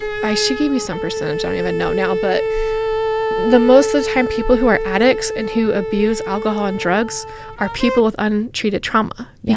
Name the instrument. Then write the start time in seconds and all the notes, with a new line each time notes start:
violin
0.00 G#4
0.91 A4
7.56 A#4
7.78 C5